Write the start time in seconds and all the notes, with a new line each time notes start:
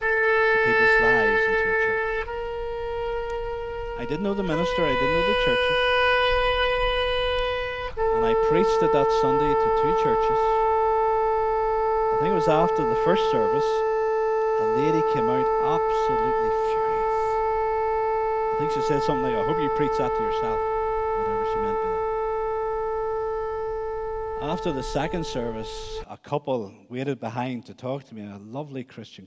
0.01 A4
2.26 A#4
4.50 B4
7.96 A4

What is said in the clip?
to people's lives and to a church. I didn't know the minister, I didn't know the churches. And I preached it that Sunday to two churches. I think it was after the first service, a lady came out absolutely furious. I think she said something like, I hope you preach that to yourself whatever she meant by that. After the second service, a couple waited behind to talk to me, a lovely Christian